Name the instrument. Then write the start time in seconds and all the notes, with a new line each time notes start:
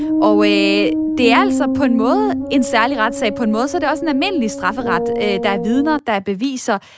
tuba
0.00 D#4
1.19 C4
2.39 C#4
4.81 A#3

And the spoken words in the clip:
Og øh, det er altså på en måde en særlig retssag. På en måde så er det også en almindelig strafferet. Øh, der er vidner, der er beviser.